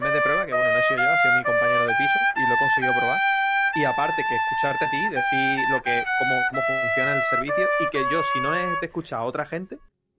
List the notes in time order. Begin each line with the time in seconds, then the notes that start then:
0.00 D5
0.51 D#5
0.96 F5
1.44 D5
1.87 G5
2.35 A5
2.81 G5
3.72 A5
5.14 G5
5.56 A5
5.85 G5
6.05 F#5
6.53 E5
7.47 D5
7.94 C#5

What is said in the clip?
mes de prueba, que bueno, no he sido yo, ha sido mi compañero de piso y lo he conseguido probar. Y aparte que escucharte a ti, decir lo que, cómo, cómo funciona el servicio, y que yo, si no es de a otra gente,